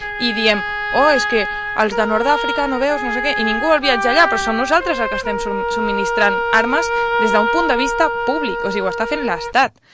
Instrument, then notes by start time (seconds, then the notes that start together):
oboe
0.00 G#4
1.90 A#4
2.87 G#4
3.81 G4
4.79 C5
5.24 A#4